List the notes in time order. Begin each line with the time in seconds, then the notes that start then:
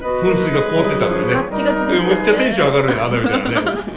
0.00 B3 F#4 B4 D#5
0.24 A#3
0.49 G#3 G#4
0.74 F#3
1.00 F3 C#5
1.50 G3 D#4 A#4 D#5
1.98 G#3 G#4 B4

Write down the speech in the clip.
噴水が凍ってたのよね、ガッチガチでしたよね。めっちゃテンション上がるよねあんなみたいなね。